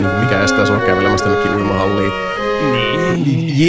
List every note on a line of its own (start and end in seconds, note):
0.00 0.39 C#4
0.00 0.78 G#4
0.00 2.36 C#5
0.00 0.79 F5
0.40 0.79 C4
0.78 1.18 A#3
0.78 1.17 F#4
0.78 1.18 F#5
1.18 1.58 G#3
1.18 1.58 G#4
1.18 1.56 F5
1.56 2.37 F#3
1.56 2.36 A#4
1.56 3.14 D#5
2.36 3.16 G#3
2.36 2.76 G#4
2.36 3.15 C5
2.76 3.16 F#4